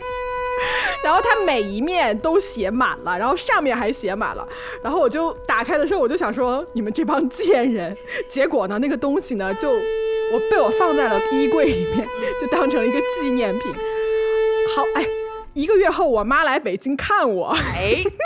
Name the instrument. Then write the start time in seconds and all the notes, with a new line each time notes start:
violin
0.00 B4
0.86 C#5
1.70 B4
9.49 A4
12.05 B4
13.75 A4